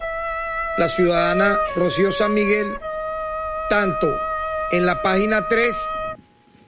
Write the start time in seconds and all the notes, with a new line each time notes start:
0.00 E5
1.13 D#5
1.67 C#5
2.80 D#5